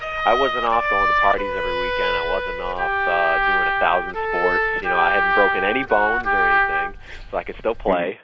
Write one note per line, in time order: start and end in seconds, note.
0.00 0.69 D#5
0.71 1.37 D5
1.37 2.75 B4
2.77 4.13 G4
4.13 4.82 A4
4.83 5.87 G4
5.89 6.24 F#4
6.24 6.92 G4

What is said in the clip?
I wasn't off going to parties every weekend. I wasn't off uh doing a thousand sports. You know, I haven't broken any bones or anything, so I could still play.